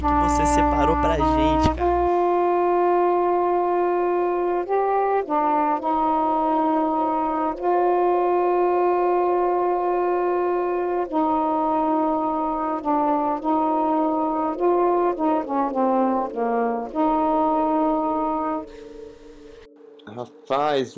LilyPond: \new Staff \with { instrumentName = "saxophone" } { \time 4/4 \tempo 4 = 103 d'2 dis'4 f'4~ | f'1 | g'4 d'4 dis'2~ | dis'4 f'2.~ |
f'2. dis'4~ | dis'2 d'4 dis'4~ | dis'4 f'4 dis'8 cis'8 c'4 | ais4 dis'2. | }